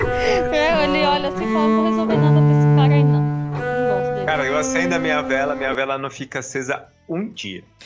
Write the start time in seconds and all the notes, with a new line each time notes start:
0.03 B3
0.71 F#3
1.40 A3
2.13 D3
3.58 B3
4.30 C4